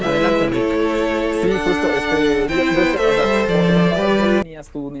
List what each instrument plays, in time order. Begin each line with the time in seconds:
0.00 cello G#3, viola E4, violin B4 E5
0.52 cello A3, violin A4 C#5
1.47 cello D4, viola D4, violin F#5
2.47 cello C4, viola E4, violin C5 G5
2.73 cello B3
2.96 cello A3, viola A4, violin E5
3.22 cello G3
3.47 cello F3, violin D5
3.95 cello G3, viola G4, violin B4
4.22 viola F4